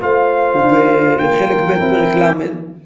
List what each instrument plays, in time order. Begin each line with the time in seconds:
0.00 tuba A3, trombone F4, horn C5, trumpet F5
0.61 tuba D4
1.18 tuba A#3, horn A#4, trumpet G5
1.78 tuba C4, trombone E4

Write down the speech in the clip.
הוא בחלק ב' פרק ל',